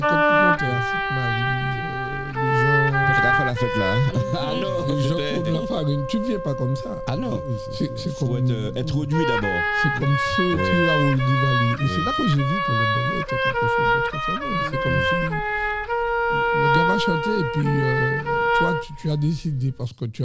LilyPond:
\new Staff \with { instrumentName = "oboe" } { \time 4/4 \tempo 4 = 102 d'4 g'2. | a'4 g'4 b'4 c''4~ | c''1~ | c''2.~ c''8 ais'8 |
gis'4 cis''4 c''4 cis''4 | dis''4 cis''4. c''8 ais'4 | dis''8 cis''8 c''4 gis'4 ais'4~ | ais'2 a'4 ais'4 | }